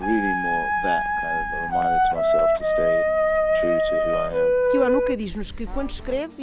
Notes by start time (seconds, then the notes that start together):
0.00 G#5
1.70 F#5
2.15 E5
2.59 D#5
4.30 B4